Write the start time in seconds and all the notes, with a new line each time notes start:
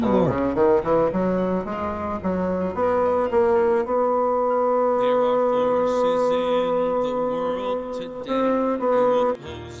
0.02 B2
0.28 C#3
0.54 D#3
0.83 E3
1.12 F#3
1.64 G#3
2.22 F#3
2.74 B3
3.30 A#3
3.85 B3
8.26 C4
8.79 B3